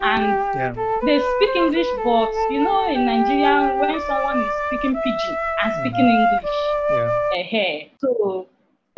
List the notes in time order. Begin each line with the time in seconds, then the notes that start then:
0.00 G4
0.76 A4
1.00 B4
1.46 C5
1.73 B4
1.97 A4
2.94 G4
3.92 D5
4.93 E5
5.92 F5
6.42 D5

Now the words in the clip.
And yeah. they speak English, but you know, in Nigeria, when someone is speaking pidgin and speaking mm-hmm. English, yeah. Uh, so